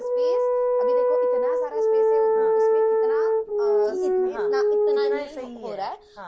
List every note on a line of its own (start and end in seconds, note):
0.00 1.71 B4
1.71 3.45 A4
3.47 3.89 G#4
3.89 4.33 F#4
4.34 5.21 G#4